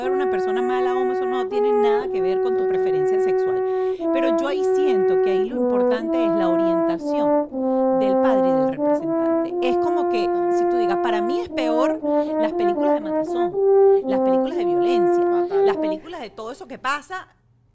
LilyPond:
\new Staff \with { instrumentName = "horn" } { \time 4/4 \tempo 4 = 120 fis'2. gis'4 | fis'1 | e'4 fis'2 b4 | e'2 d'4 c'4~ |
c'4. d'8 e'4 f'4~ | f'2. dis'4 | d'8 dis'8 f'8 d'8 dis'8 f'8 g'4 | c'4 f'2 g'8 dis'8 | }